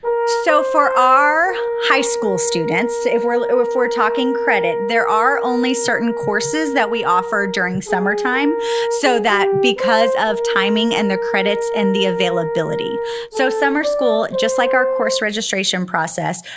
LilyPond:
\new Staff \with { instrumentName = "horn" } { \time 4/4 \tempo 4 = 126 ais'4 c''2 ais'4~ | ais'1~ | ais'1~ | ais'1~ |
ais'8 gis'4 ais'4. gis'8 g'8~ | g'8 c''4 ais'2~ ais'8~ | ais'1 | a'4 d''4 c''2 | }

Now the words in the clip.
So for our high school students, if we're if we're talking credit, there are only certain courses that we offer during summertime so that because of timing and the credits and the availability. So summer school, just like our course registration process,